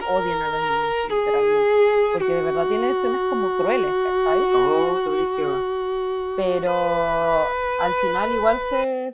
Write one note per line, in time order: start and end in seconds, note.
0.00 1.09 A#4
1.09 2.20 G#4
2.20 6.65 F#4
6.66 8.84 B4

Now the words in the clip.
odian a los niños, literalmente. Porque de verdad tiene escenas como crueles, ¿cachai? Oh, qué brillo. Pero al final igual se,